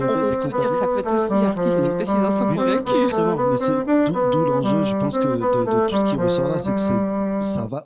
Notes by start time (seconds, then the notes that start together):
0.00 C4
0.51 B3
1.04 A3
1.28 G3
1.55 F3
2.05 G3
2.56 C4
2.85 B3
3.10 A3
3.35 B3
3.59 C4
3.86 D4
4.13 B3
4.62 G3
5.11 C4
5.40 B3
5.64 A3
5.90 G3
6.16 F3
6.63 G3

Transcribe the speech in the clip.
de, de, on peut dire que ça peut être aussi artistique et, parce qu'ils en sont oui, convaincus. Justement, mais c'est d'où l'enjeu. Je pense que de, de, tout ce qui ressort là, c'est que c'est ça va